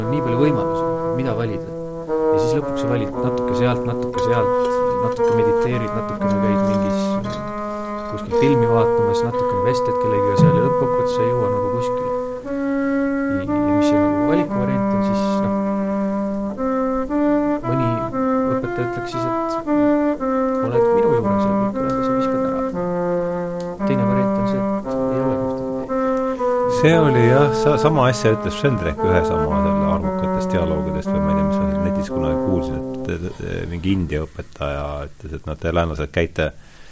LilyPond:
\new Staff \with { instrumentName = "bassoon" } { \time 4/4 \tempo 4 = 58 e2 dis8 cis8 b,4 | b4 ais8 gis8 g4 gis4 | ais4 b2. | cis'4 d'4 g2 |
c'8 d'8 e'8 c'8 f'8 e'8 d'8 c'8 | ais8 g8 c'4 f4 g4 | c4 c'8 b8 a4 gis4 | a8 g8 fis4 g4 c4 | }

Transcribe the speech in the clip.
on nii palju võimalusi, et mida valida ja siis lõpuks sa valid natuke sealt, natuke sealt, natuke mediteerid, natukene käid mingis kuskil filmi vaatamas, natukene vestled kellegiga seal ja lõppkokkuvõttes sa ei jõua nagu kuskile. ja mis see nagu valikuvariant on, siis noh, mõni õpetaja ütleks siis, et oled minu juures ja kõik ülejäänud asjad viskad ära, on ju. teine variant on see, et ei olegi ühtegi teed see oli jah, sa, sama asja ütles Sheldrake ühe sama selle arvukatest dialoogidest või ma ei tea, mis ma seal netis kunagi kuulsin, et mingi India õpetaja ütles, et noh, te läänlased käite